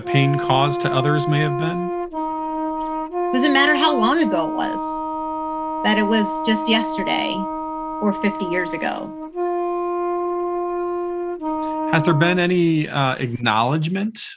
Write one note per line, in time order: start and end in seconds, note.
0.00 2.07 F4
2.08 3.08 D#4
3.08 4.12 F4
4.12 9.30 D#4
9.30 11.37 F4
11.37 12.40 D#4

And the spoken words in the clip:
pain caused to others may have been? Does it matter how long ago it was? That it was just yesterday or 50 years ago? Has there been any uh, acknowledgement